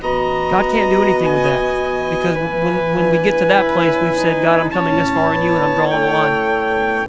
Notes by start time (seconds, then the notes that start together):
0.00 B3 F#4 D#5 A#5
1.23 G#5
2.34 E3 E4 B4
3.57 E4
4.15 D#4
4.70 C#4 C#5 A5
5.30 B3
5.90 A3 G5